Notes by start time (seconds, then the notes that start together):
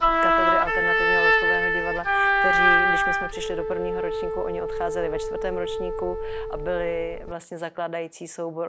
0.00 E4
0.65 A4
2.04 G4
3.32 A4